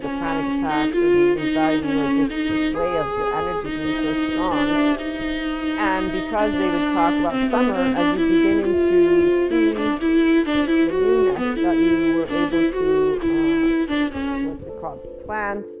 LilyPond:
\new Staff \with { instrumentName = "viola" } { \time 4/4 \tempo 4 = 132 cis'4. dis'8 f'4 dis'4 | cis'4 dis'4 gis'2 | dis'2 d'4 dis'4~ | dis'2 d'2 |
c'8 b8 c'8 d'8 e'4 f'4~ | f'4 e'8 d'8 e'4 d'8 e'8 | fis'4 b8 e'4. d'8 e'8 | fis'4 e'4. d'8 cis'4 | }